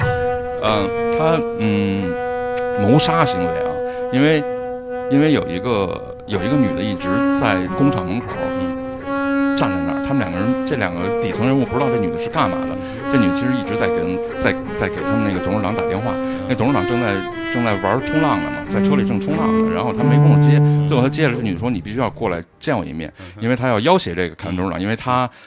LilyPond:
\new Staff \with { instrumentName = "double bass" } { \time 4/4 \tempo 4 = 90 b4 ais2 b4~ | b1~ | b4. c'4 cis'4 fis8~ | fis8 c'4 cis'2 c'8~ |
c'8 ais8 gis8 ais4 c'4 cis'8~ | cis'8 ais4 c'8 gis8 cis'8 c'8 ais8 | c'4 f'4 e'4 d'4 | g4 a4 d2 | }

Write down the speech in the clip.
嗯，他嗯，谋杀行为啊，因为因为有一个有一个女的一直在工厂门口，嗯，站在那儿。他们两个人，这两个底层人物不知道这女的是干嘛的。这女的其实一直在跟在在给他们那个董事长打电话。那董事长正在正在玩冲浪呢嘛，在车里正冲浪呢，然后他没工夫接。最后他接了，这女的说：“你必须要过来见我一面，因为他要要挟这个凯文董事长，因为他